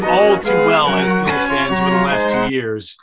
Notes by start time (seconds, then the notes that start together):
0.00 B3 D#4 F#4 D#5
0.20 A#3 C#4
0.43 G#3 B3 G#4 F5
0.85 F#3 C#4 A#4 F#5
1.07 F#4
1.26 C#4 B4 G#5
1.48 F4 C#5
1.69 F#3 F#4 A#5
1.91 F4
2.07 G#3 D#4 C5 G#5
2.32 F#5